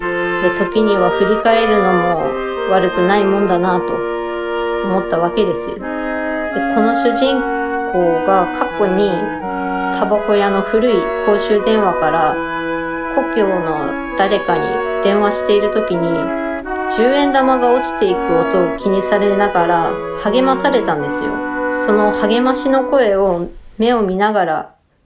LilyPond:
<<
  \new Staff \with { instrumentName = "flute" } { \time 4/4 \tempo 4 = 83 c''4 d''8 dis''8 f''4 dis''4~ | dis''4 d''2. | dis''4 f''4 fis''2 | gis''4 fis''4 e''2 |
dis''4 gis''2. | fis''8 e''8 dis''4 e''4 fis''4 | gis''4 fis''8 e''8 dis''4 cis''4~ | cis''4 b'2. | }
  \new Staff \with { instrumentName = "oboe" } { \time 4/4 a'4 ais'4 d''4 c''4~ | c''4 ais'2. | gis'2 fis'4 b'4~ | b'4 ais'4 b'4 cis''4 |
b'2. cis''4~ | cis''4. b'8 ais'8 gis'8 fis'4 | b'4 cis''4 b'2 | ais'4 fis'2. | }
  \new Staff \with { instrumentName = "clarinet" } { \time 4/4 f'4. g'8 gis'4 g'4 | f'1 | dis'4 cis'2 dis'4 | e'8 dis'8 cis'4 gis'4 fis'4~ |
fis'4 e'2. | fis'2 e'4 fis'4 | e'4 cis'4 fis'4 gis'4 | fis'8 e'8 d'2. | }
  \new Staff \with { instrumentName = "bassoon" } { \time 4/4 f4 ais4 b4 c'8 ais8 | a4 ais2. | c'4 cis'4 ais4 b4 | e4 fis4 gis4 ais4 |
b4 e4 e'8 dis'8 cis'8 b8 | ais4 b4 cis'4 dis'4 | e'4 ais4 b4 e4 | fis4 b2. | }
>>